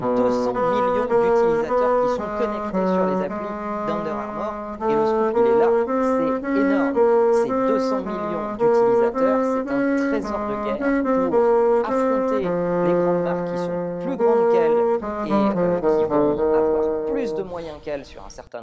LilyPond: \new Staff \with { instrumentName = "bassoon" } { \time 4/4 \tempo 4 = 110 b,4 b4 ais4 b4 | gis4 fis4 gis2~ | gis8. a4 ais4 c'4 cis'16~ | cis'8. ais4 c'4 gis4 ais16~ |
ais8. c'4 cis'4 gis4 cis'16~ | cis'16 c'8 ais4 c'4 f4~ f16~ | f2 ais4. gis8 | g8 f8 dis8 d8 dis2 | }